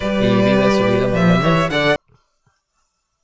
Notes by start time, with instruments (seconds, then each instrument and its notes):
0.00 cello G3, viola G4, violin B4 D5
1.12 cello F3, violin E5
1.42 cello E3, violin C#5
1.69 cello D3, viola A4, violin D5 F#5